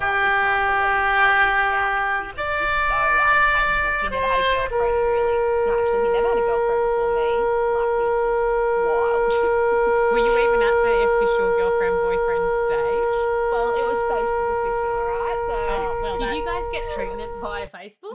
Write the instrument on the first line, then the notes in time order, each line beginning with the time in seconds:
oboe
0.00 G4
2.37 D5
4.11 C5
4.71 A#4